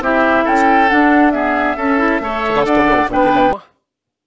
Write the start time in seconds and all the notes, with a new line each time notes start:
0.00 C4 E4 G4 E5
0.44 C#4 A4 G5
0.89 D4 F#5
1.31 B3 G#4 E5
1.76 C#4 A4
1.98 E4
2.20 A3 A4 C#5
2.64 D4 D5 F#5
3.08 B3 D4 B4 G5